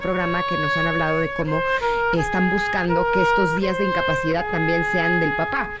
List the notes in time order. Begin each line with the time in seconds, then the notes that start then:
0.00 C#5
1.46 C5
1.80 A#4
2.16 G#4
2.88 A#4
3.61 C5
4.36 G#4